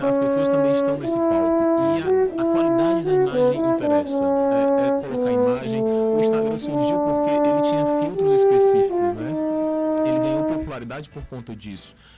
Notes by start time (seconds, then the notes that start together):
0.00 C#4
1.03 E4
2.03 F#4
2.30 E4
3.04 F#4
3.31 B3
3.54 E4
3.81 D4
4.02 C#4
5.09 B3
5.61 A3
6.61 D4
8.13 G4
8.89 F4
9.15 D#4